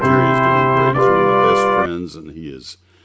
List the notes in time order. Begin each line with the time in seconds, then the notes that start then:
0.00 C3 E4 G4 C5
0.93 G3 F4 B4 D5